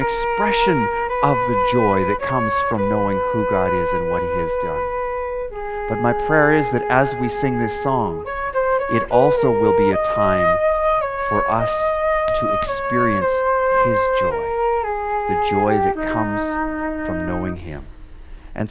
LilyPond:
\new Staff \with { instrumentName = "flute" } { \time 4/4 \tempo 4 = 109 ais'2 b'2 | cis''4 b'2.~ | b'2 gis'2~ | gis'2. cis''8 c''8 |
cis''8 b'8 ais'4 dis''2 | cis''4 dis''2 cis''4 | c''2 ais'4 gis'4~ | gis'8 g'8 dis'2. | }